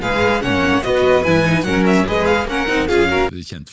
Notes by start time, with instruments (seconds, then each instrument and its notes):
0.00 cello G#3, viola G#4, violin B4 F5
0.40 cello A#3, viola C#4, violin C#5 F#5
0.82 cello B3, viola F#4, violin B4 D#5
1.24 cello E3, viola E4, violin G#5
1.44 viola D#4
1.63 cello F#3, viola C#4, violin A#4 F#5
1.86 violin E5
2.06 cello G#3, viola G#4, violin B4 D#5
2.25 violin F5
2.44 cello A#3, viola C#4, violin F#5
2.50 violin A#4
2.67 cello C4, viola D#4
2.87 cello C#4, viola F4, violin G#4 F5
3.08 viola F#4, violin A#4